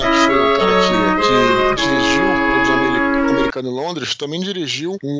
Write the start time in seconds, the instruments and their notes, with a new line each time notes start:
0.00 bassoon C#4, clarinet E4, oboe D#5, flute E5
0.28 clarinet G#4, oboe C#5
0.58 bassoon F#3, clarinet A4, flute D#5
0.89 clarinet D#4
1.17 bassoon G#3, clarinet G#4, oboe C5
1.45 clarinet F#4
1.76 bassoon C#3, clarinet E4, oboe G#4, flute C#5
2.91 bassoon C#4
3.22 oboe A#4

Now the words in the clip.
né? Que foi o cara que, que dirigiu o lobisomem americano em Londres, também dirigiu um